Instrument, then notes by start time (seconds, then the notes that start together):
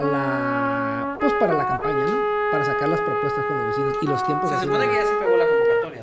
trombone
0.00 C#4
1.19 G#4
1.49 F#4
1.82 G#4
4.06 F#4
4.66 G#4
5.24 A#4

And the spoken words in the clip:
la pues para la campaña, ¿no? Para sacar las propuestas con los vecinos y los tiempos. Se supone que ya se pegó la convocatoria,